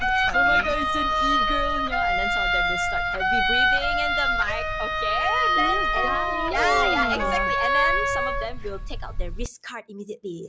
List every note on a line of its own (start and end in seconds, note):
0.00 0.32 F#5
0.33 0.63 F5
0.63 1.90 D#5
1.90 3.18 F5
3.19 3.81 F#5
3.81 4.45 F5
4.47 6.51 D#5
6.51 7.15 F5
7.18 8.46 C#5